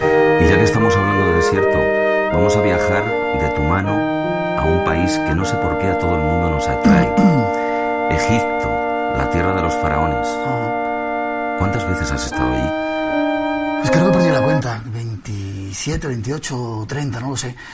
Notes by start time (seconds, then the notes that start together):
0.00 D#3 A#3 G4 D#5
0.37 G#4
0.74 A#3 F4 A#4 D5
1.16 G#3
1.54 G3 D#4 D#5
2.30 G#3 C5 F5
3.06 A#3 D4 A#4
3.83 D#3 D#4 G5
4.23 F3
4.63 G3
4.98 D#3
5.38 A#3 D4 F5
12.31 D#4 G5
13.09 D4
13.83 C4 C5 G#5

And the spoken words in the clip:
Y ya que estamos hablando de desierto, vamos a viajar de tu mano a un país que no sé por qué a todo el mundo nos atrae. Egipto, la tierra de los faraones. ¿Cuántas veces has estado allí? Pues creo que he perdido la cuenta, 27, 28, 30, no lo sé.